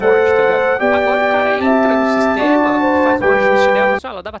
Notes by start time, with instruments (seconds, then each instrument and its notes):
0.00 tuba A3, trombone A4, horn C5, trumpet F#5
0.78 tuba B3, trombone G4, horn D5, trumpet G5
1.60 tuba C4, horn E5, trumpet A5
2.38 tuba D4, trombone F#4, horn D5
2.81 horn C5
3.19 tuba G3, trombone G4, horn B4, trumpet G5